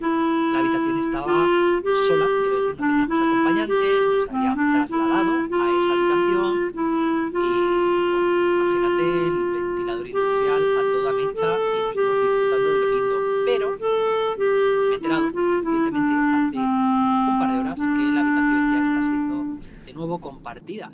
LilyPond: \new Staff \with { instrumentName = "clarinet" } { \time 4/4 \tempo 4 = 98 e'2 f'4 g'4~ | g'8 d'8 e'4 g'4 c'8 d'8 | e'4 f'2 e'4 | f'1~ |
f'8 g'2 a'4 g'8~ | g'2~ g'8 a'4 g'8~ | g'8 e'8 f'8 e'8 d'4 c'4~ | c'4 d'2. | }